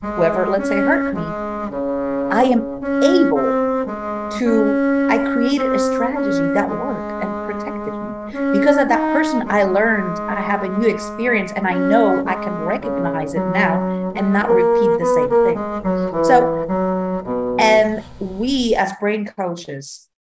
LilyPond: \new Staff \with { instrumentName = "bassoon" } { \time 4/4 \tempo 4 = 108 gis4 cis'4 gis4 cis4~ | cis4 cis'4 c'4 gis4 | cis'2 c'4 cis'4 | gis2. cis'4 |
dis'4 gis2.~ | gis4 cis'4 gis4 cis4 | fis4. gis8 ais4 b8 ais8 | gis8 fis8 e4 fis4 b,4 | }